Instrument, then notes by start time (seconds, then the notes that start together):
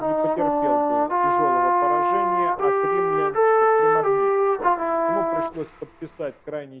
trombone
0.00 D#4
0.37 D4
1.09 F4
2.59 G4
3.34 A4
4.03 G4
4.63 F4
4.78 E4